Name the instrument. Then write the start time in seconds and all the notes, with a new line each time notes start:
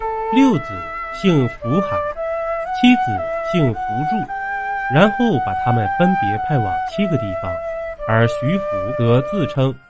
flute
0.00 A4
0.52 E5
1.60 D5
2.15 E5
2.65 F#5
3.17 E5
3.73 F#5
4.27 G5
5.32 F#5
5.84 G5
6.36 F#5
6.90 E5
7.98 D5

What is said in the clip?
六子姓福海，七子姓福柱，然后把他们分别派往七个地方，而徐福则自称